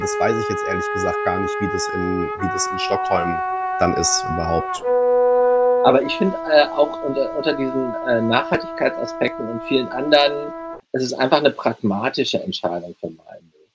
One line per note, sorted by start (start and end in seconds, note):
0.00 2.39 G#4
2.39 4.79 F#4
4.79 5.99 B3
5.99 10.79 E4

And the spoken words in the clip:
Das weiß ich jetzt ehrlich gesagt gar nicht, wie das in, wie das in Stockholm dann ist überhaupt. Aber ich finde äh, auch unter, unter diesen äh, Nachhaltigkeitsaspekten und vielen anderen es ist einfach eine pragmatische Entscheidung von Malmö.